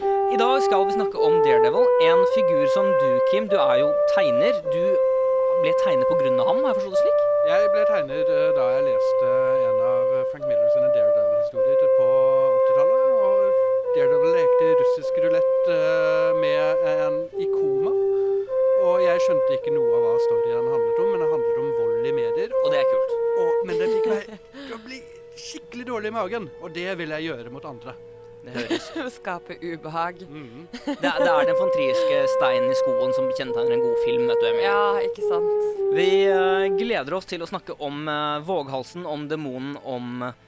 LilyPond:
\new Staff \with { instrumentName = "horn" } { \time 4/4 \tempo 4 = 52 g'4 a'8 b'8 c''4 d''4 | c''2 d''4 c''4~ | c''4 d''4 c''2 | b'4 c''2 g'4 |
c''4 ais'2~ ais'8 c''8 | ais'8 a'8 ais'2.~ | ais'2. c''4~ | c''4 ais'4. gis'8 g'4 | }